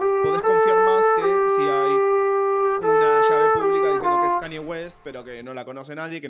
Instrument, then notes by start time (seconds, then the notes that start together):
trombone
0.00 G4
0.43 A4
1.21 G4
2.82 A4
3.60 G4
4.03 F4